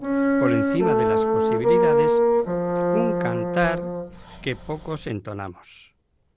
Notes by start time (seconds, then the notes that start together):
0.00 C#4
0.79 A3
1.63 A#3
2.45 F3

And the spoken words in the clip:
por encima de las posibilidades, un cantar que pocos entonamos.